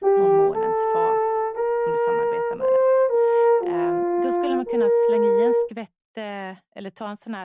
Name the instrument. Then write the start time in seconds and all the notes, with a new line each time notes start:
horn
0.01 G4
0.53 A4
1.55 A#4
2.59 C5
3.09 A#4
3.61 F4
4.66 A#4